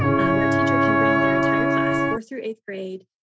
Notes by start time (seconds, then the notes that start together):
0.00 C#3 C#4 E4 C#5